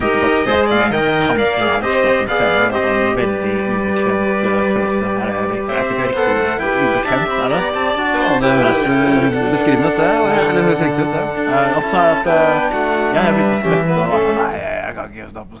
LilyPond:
<<
  \new Staff \with { instrumentName = "trumpet" } { \time 4/4 \tempo 4 = 132 dis''4. f''8 g''4 f''4 | dis''4 f''4 dis''4 d''4~ | d''1~ | d''8 e''4 fis''4 g''4 a''8 |
b''8 ais''8 a''4. g''4.~ | g''8 fis''2.~ fis''8~ | fis''4. a''4. g''4 | fis''4 e''2. | }
  \new Staff \with { instrumentName = "violin" } { \time 4/4 ais'4 c''8 d''8 dis''4 d''4 | c''4 d''4 c''4 b'4~ | b'1~ | b'8 c''2 b'4 e''8~ |
e''8 d''4. c''8 b'4 a'8~ | a'1~ | a'2. b'4 | fis'4 b'4 g'8 b'8 a'4 | }
  \new Staff \with { instrumentName = "trombone" } { \time 4/4 g'4 gis'4 ais'4. gis'8 | g'4 gis'4 g'2~ | g'1~ | g'4. a'4 g'4.~ |
g'4. fis'4 g'4 e'8~ | e'8 d'2.~ d'8~ | d'2 e'4 d'4~ | d'2 cis'8 b8 cis'4 | }
  \new Staff \with { instrumentName = "cello" } { \time 4/4 dis'4 gis4 dis4 ais4 | c'4 b4 c'4 g4~ | g1~ | g8 c'4 b8 a8 e'4 d'8 |
c'8 b8 c'8 d'4 e'4 cis'8~ | cis'8 d'2 d4.~ | d4 d'4 cis'4 b4 | a4 g4 e4 a4 | }
>>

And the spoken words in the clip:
begynte å bare svette med en gang på tanken av å stå på en scene. Det var sånn en veldig ubekvemt uh, følelse. Er det, jeg tror ikke det er riktig ord. Ubekvemt, er det? Jo, det høres det er eh, riktig. beskrivende ut, det. Eller høres riktig ut, det. Uh, og så er det at uh, ja, jeg begynte å svette og var sånn Nei, jeg kan ikke stå på